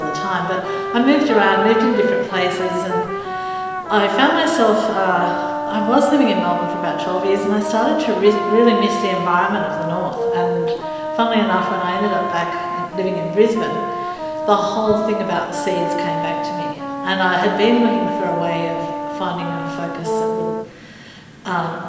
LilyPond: \new Staff \with { instrumentName = "trombone" } { \time 4/4 \tempo 4 = 93 fis'4 g'4 a'4 b'8 g'8 | e'8 a'16 g'16 fis'4 e'2 | d'2.~ d'8. dis'16~ | dis'8. f'2 dis'4 ais16~ |
ais8. dis'4 f'2~ f'16 | dis'4 f'4 dis'4 e'4 | d'2 cis'4 d'4~ | d'2 cis'4 a4 | }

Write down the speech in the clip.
the time. But I moved around, moved in different places, and I found myself. Uh, I was living in Melbourne for about 12 years, and I started to re- really miss the environment of the north. And funnily enough, when I ended up back living in Brisbane, the whole thing about the seeds came back to me. And I had been looking for a way of finding a focus that would um,